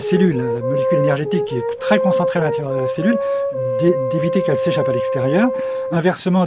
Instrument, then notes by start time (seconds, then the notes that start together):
horn
0.00 G#4
0.32 A#4
0.60 C5
1.21 G#4
1.48 A#4
1.78 C5
2.35 A#4
2.67 C5
2.96 C#5
3.52 C5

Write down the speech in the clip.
cellule, la molécule énergétique qui est très concentrée à l'intérieur de la cellule, d'éviter qu'elle s'échappe à l'extérieur. Inversement,